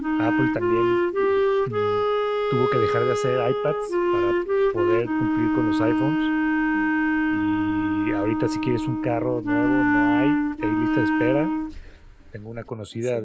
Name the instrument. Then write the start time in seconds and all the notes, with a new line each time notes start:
clarinet
0.00 D#4
0.57 F4
1.12 G4
1.70 G#4
3.89 F4
4.45 G4
4.74 F4
5.03 D#4
9.43 D4
10.58 D#4